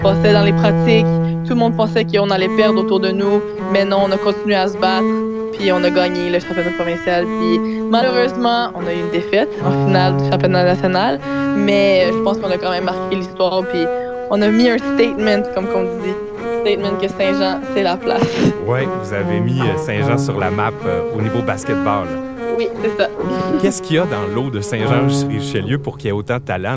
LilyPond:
\new Staff \with { instrumentName = "double bass" } { \time 4/4 \tempo 4 = 75 e2. a4 | gis8 fis8 gis4 a4 d'4 | e'4 a4 fis4 gis4 | cis2 cis'4 a8 gis8 |
fis4 b4 e'8 cis'8 b8 ais8 | gis8 ais8 fis8 cis'8 c'8 ais8 gis8 fis8 | f8 dis8 cis8 gis8 ais8 c'8 cis'8 c'8 | ais8 gis8 fis4 gis4 cis4 | }